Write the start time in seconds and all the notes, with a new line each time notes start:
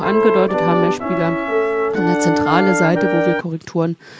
0.00 A3 E4 A4 C5
0.47 B3 D4 G4 D5
0.99 C#4 E4 E5
1.48 A3 A4
1.93 D4 F#5
2.44 F5
2.92 A#4 D5 G5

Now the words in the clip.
angedeutet haben, Herr Spieler eine zentrale Seite, wo wir Korrekturen